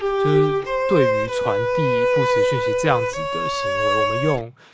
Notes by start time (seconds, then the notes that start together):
0.00 G4
0.65 C5
1.28 B4
3.12 C#5